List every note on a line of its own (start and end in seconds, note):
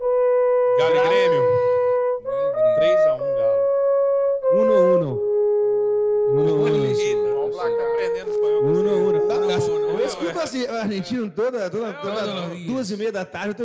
0.00 2.21 B4
2.24 2.53 C#5
2.53 3.17 D#5
3.18 4.41 C#5
4.41 5.04 C5
5.08 7.60 G#4
7.60 8.22 A#4
8.22 10.12 G#4